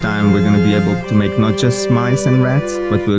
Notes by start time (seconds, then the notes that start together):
0.00 F3 G#4 C5 F5
1.00 G3 G4 D5
2.09 B4
2.59 F4